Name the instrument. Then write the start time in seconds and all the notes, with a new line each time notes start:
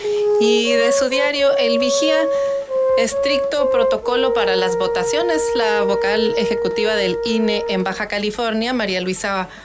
horn
0.00 G#4
0.63 C#5
1.09 C5
1.32 C#5
2.67 C5
3.08 C#5
3.56 C5
4.02 A#4